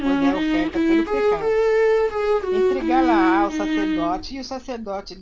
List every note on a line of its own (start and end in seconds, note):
0.00 0.33 C#4
0.33 0.68 D#4
0.74 1.06 E4
1.06 1.40 G#4
1.40 2.10 A4
2.10 2.43 G#4
2.43 2.77 F#4
2.81 3.49 E4
3.49 4.18 D#4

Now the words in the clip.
pois é oferta pelo pecado. Entregá-la ao sacerdote, e o sacerdote